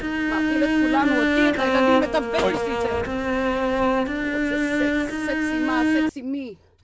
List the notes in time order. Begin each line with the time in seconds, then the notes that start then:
0.00 D#4
1.03 D4
1.57 C4
2.03 A#3
3.05 C4
4.06 D4
5.09 D#4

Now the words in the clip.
מאכיל את כולנו, אותי, את הילדים, את הבייביסיטר. הוא רוצה סקס. סקס עם מה? סקס עם מי?